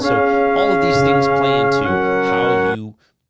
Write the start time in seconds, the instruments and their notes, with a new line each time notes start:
0.00 trombone C#4, tuba C#4, horn G#4, trumpet F5
0.93 tuba C#3
1.83 tuba F#3, horn A#4, trumpet F#5